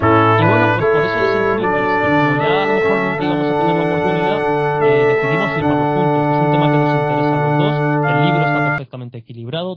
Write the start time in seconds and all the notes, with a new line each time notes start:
0.00 A2 C#4 E4 A4
0.39 D4 B4
0.79 A3 E4 A4 C#5
1.18 G3
1.60 F#3 D4 D5
2.02 D3
2.39 A3 E5
2.82 C#4
3.17 D3 D4 F#5
3.58 E3
4.03 F#3
4.40 D3
4.79 A3 E5
5.21 C#4
5.59 D3 D4 F#5
8.02 F5